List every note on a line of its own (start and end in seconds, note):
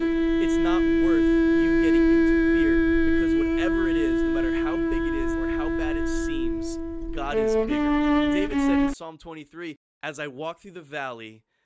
0.00 7.30 E4
7.30 7.69 A3
7.69 8.50 D4
8.51 8.92 C#4